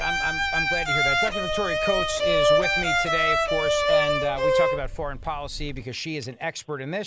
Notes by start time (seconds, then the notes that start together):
0.00 G5
0.85 F5
1.31 D#5
2.19 D5
2.62 G5
2.83 F5
3.06 E5
3.47 D5
4.37 C5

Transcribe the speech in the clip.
I'm, I'm, I'm glad to hear that. Dr. Victoria Coates is with me today, of course, and uh, we talk about foreign policy because she is an expert in this.